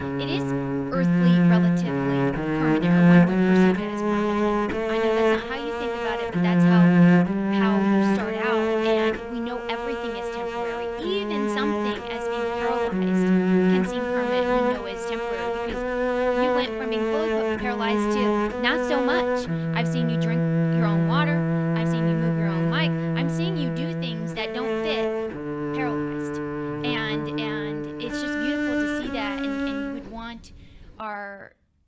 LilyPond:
\new Staff \with { instrumentName = "cello" } { \time 4/4 \tempo 4 = 64 cis4 f4 cis8 dis8 f8 fis8 | gis4 a8. ais4 f4 g16~ | g8. a4 ais2 gis16~ | gis8. ais4 fis4 b4 ais16~ |
ais8. b4 a4 gis4 b16~ | b8. e2.~ e16~ | e2 a4 d4~ | d2 d'4 cis'4 | }